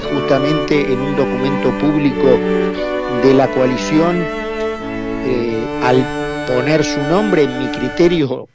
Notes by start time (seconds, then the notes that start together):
0.00 D3 A3 F#4 D5
0.35 D4
0.70 G3 G4 B4
2.06 F#3 A4
2.42 G4
2.74 B3 F#4 D5
3.42 A3 B4 E5
3.77 G3
4.12 A3 A4
4.79 A2 C#4
5.45 D3 D4 F#5
6.82 D4